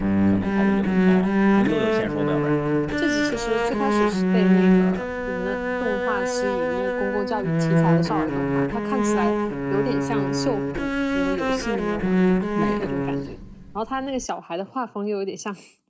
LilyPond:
\new Staff \with { instrumentName = "cello" } { \time 4/4 \tempo 4 = 145 g,4 g4 fis4 g4 | a4 d2 d'4 | ais4 gis4 fis2 | b1~ |
b2 e4. dis8 | cis4 gis2 cis4~ | cis2 cis'4. c'8 | ais8 gis8 fis4 gis4 cis4 | }